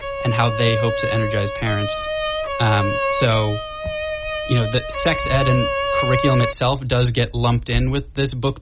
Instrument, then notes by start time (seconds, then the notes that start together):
violin
0.00 C#5
1.64 D#5
2.45 C#5
3.30 D#5
4.93 C#5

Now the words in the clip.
and how they hope to energize parents. Um, so, you know, the sex ed and curriculum itself does get lumped in with this book